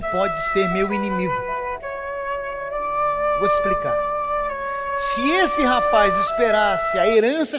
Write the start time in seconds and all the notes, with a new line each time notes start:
0.01 E5
0.88 B4
1.82 C#5
2.71 D5
4.49 C#5
5.38 D5
6.26 E5